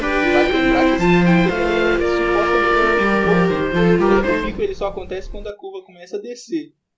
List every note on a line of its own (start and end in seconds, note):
0.00 0.50 D4
0.00 0.24 G4
0.00 0.50 B4
0.00 0.99 G5
0.24 0.49 F4
0.51 0.98 C4
0.51 1.00 E4
0.51 1.99 C5
0.98 1.48 F3
0.98 1.24 F4
0.98 1.24 A5
1.25 1.51 E4
1.25 1.49 G5
1.49 1.97 A3
1.49 3.00 F4
1.49 1.99 F5
1.97 2.72 A#3
1.97 3.72 A#4
1.97 3.48 D5
2.73 2.98 A3
2.98 3.23 G3
2.98 3.72 G4
3.25 3.50 F3
3.49 3.73 D#3
3.49 3.98 C5
3.72 3.98 F3
3.72 4.21 F4
3.72 4.00 A4
3.99 4.23 G3
3.99 4.23 G4
3.99 4.23 A#4
4.23 4.50 A3
4.23 4.48 D#4
4.23 4.48 C5